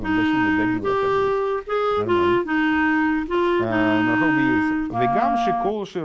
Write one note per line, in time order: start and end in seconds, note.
0.02 0.81 D#4
0.81 1.63 G4
1.66 2.05 G#4
2.05 2.45 F4
2.45 3.26 D#4
3.27 3.68 F4
3.68 4.90 D#4
4.90 5.72 A#3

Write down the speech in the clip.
он до сюда добил, оказывается. Нормально. А, Мархок бы ейсер. Вегамши колши